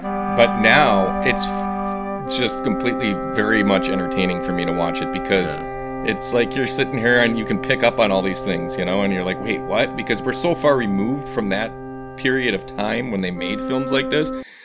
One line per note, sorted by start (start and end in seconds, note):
0.00 2.22 G3
0.00 2.21 B3
0.00 14.43 G4
0.00 2.22 D5
2.21 14.43 C4
2.21 5.56 C4
2.21 14.43 D#5
5.56 13.34 C3
13.34 14.43 C4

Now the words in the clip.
but now it's f- just completely very much entertaining for me to watch it because Yeah. it's like you're sitting here and you can pick up on all these things, you know, and you're like, wait, what? Because we're so far removed from that period of time when they made films like this